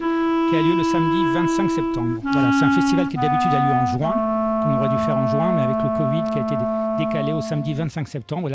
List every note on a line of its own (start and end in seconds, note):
0.00 2.20 E4
2.21 3.10 C#4
3.13 3.99 B3
3.99 7.88 A3